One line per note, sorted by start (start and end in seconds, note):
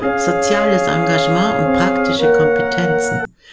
0.00 1.63 C#4
0.00 2.18 G#4
0.00 3.25 C#5
0.00 2.20 F5
1.63 2.18 C4
2.18 3.25 A#3
2.18 3.25 A#4
2.18 3.25 F#5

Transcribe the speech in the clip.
soziales Engagement und praktische Kompetenzen